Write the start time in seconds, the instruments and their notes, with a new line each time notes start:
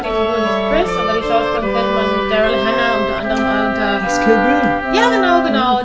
0.00 bassoon A3, clarinet A4, oboe C#5, flute E5
0.42 bassoon G3
0.83 bassoon F3, flute D5, oboe D5
1.20 bassoon D3, oboe C5
1.61 bassoon G3, clarinet G4, oboe B4
2.42 bassoon C3, oboe C5, flute E5
3.22 bassoon C4, clarinet C4, oboe G4
4.02 bassoon B3, clarinet D4, flute F5
4.80 bassoon C4, clarinet C4, flute E5